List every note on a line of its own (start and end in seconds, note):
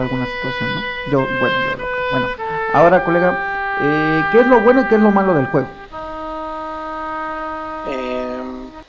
0.00 1.16 B4
1.17 1.76 C5
1.78 2.37 B4
2.38 2.93 A4
2.93 5.87 G4
5.90 8.83 D#4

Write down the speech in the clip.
alguna situación, ¿no? Yo, bueno, yo lo creo. Bueno, ahora colega, eh, ¿qué es lo bueno y qué es lo malo del juego? Eh,